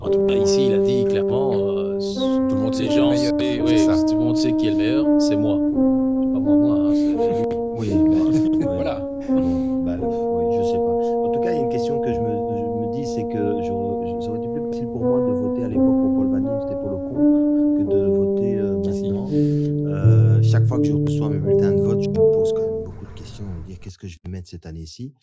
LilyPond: \new Staff \with { instrumentName = "tuba" } { \time 4/4 \tempo 4 = 84 g2. c'4 | d'4 dis'2 d'4 | c'4 d'4 ais4 dis'4 | cis'4 c'4 ais2~ |
ais1~ | ais4 b4 c'4 cis'4 | d'4 g2 d4 | a,4 d4 g4 a4 | }